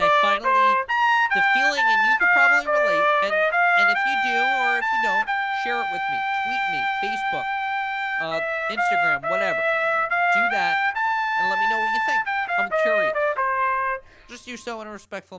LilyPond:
\new Staff \with { instrumentName = "trumpet" } { \time 4/4 \tempo 4 = 137 d''4 c''4 ais''4 g''4 | a''4 f''4 d''4. dis''8 | f''4 g''2 a''4 | g''1~ |
g''2. e''4 | f''4 e''2 f''4 | g''4 a''2. | g''8 f''8 dis''4 d''8 c''4. | }